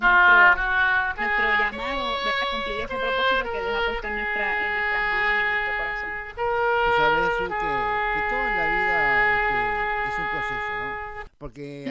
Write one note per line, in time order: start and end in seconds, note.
0.01 0.56 F4
0.56 1.14 F#4
1.17 1.72 G#4
1.72 2.87 C#5
2.89 3.44 C5
3.44 4.02 A#4
4.02 6.33 G#4
6.37 7.49 A#4
7.49 11.24 G#4